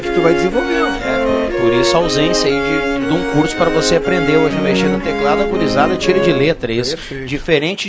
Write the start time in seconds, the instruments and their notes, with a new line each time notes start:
0.00 cello C#4, viola F4, horn G#4, violin F5
0.49 cello A#3, viola C#4, horn A#4, violin F#5
1.00 cello A3, viola C4, horn C5, violin F5
1.25 violin D#5
1.48 cello A#3, viola F4, horn A#4, violin C#5
1.98 cello C4, viola D#4, horn G#4, violin D#5
2.49 cello C#4, viola C#4, violin F5
3.01 cello A#3, horn A#4, violin F#5
3.48 cello C4, viola D#4, horn G#4
4.02 cello C#4, viola C#4, violin F5
4.49 cello F#3, horn A#4, violin D#5
4.78 violin F5
4.84 violin F#5
5.02 cello G#3, horn G#4, violin F5
5.48 cello G#2, viola C4, violin D#5
5.76 horn F#4
5.99 cello C#3, viola G#3, horn F4, violin C#5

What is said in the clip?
que tu vai desenvolvendo. É, por, por isso a ausência aí de, de um curso para você aprender hoje a mexer no teclado, a gurizada tira de letra isso. Perfeito. Diferente